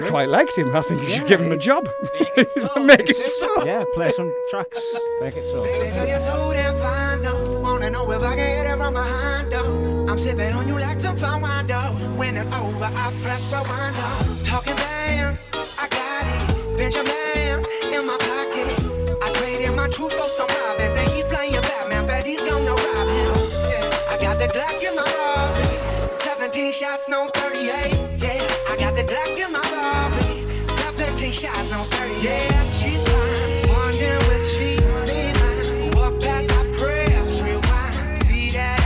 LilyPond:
\new Staff \with { instrumentName = "horn" } { \time 4/4 \tempo 4 = 51 b'4 cis''4. b'4. | ais'8 b'8 cis''4 b'2 | ais'4 b'2.~ | b'2 a'2 |
b'4 cis''2 a'4 | d''4 cis''2. | c''4 gis'2. | ais'2 gis'2 | }